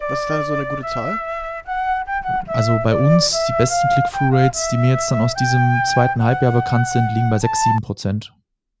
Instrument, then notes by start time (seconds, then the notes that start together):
flute
0.00 D5
0.81 E5
1.64 F#5
2.06 G5
2.22 F#5
2.47 E5
2.89 D5
3.31 E5
3.69 F5
4.12 G5
4.32 F5
4.53 E5
5.34 G5
6.17 F#5
7.41 A5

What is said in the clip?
Was ist da so eine gute Zahl? Also bei uns, die besten Click-Through-Rates, die mir jetzt dann aus diesem zweiten Halbjahr bekannt sind, liegen bei 6, 7 Prozent.